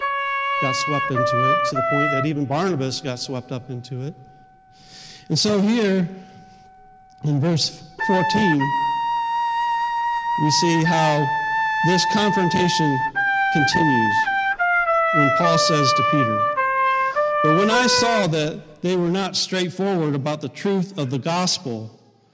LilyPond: \new Staff \with { instrumentName = "trumpet" } { \time 4/4 \tempo 4 = 105 cis''2 d''4 e''4 | fis''1~ | fis''1~ | fis''2 a''4 ais''4~ |
ais''2. a''4~ | a''2. g''4 | a''4 g''8 f''8 e''4 d''4~ | d''4 c''4 d''4 b'4 | }